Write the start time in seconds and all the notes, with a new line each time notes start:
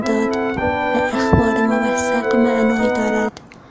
0.00 C4 E4 A4 E5
0.30 F#5
0.57 B3 D4 B4 G5
1.10 C4 E4 A4 A5
1.67 B3 B4 G5
2.21 A3 C5 F#5
2.78 B3 D#4 B4
3.04 A4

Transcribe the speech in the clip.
داد نه اخبار موثق معنایی دارد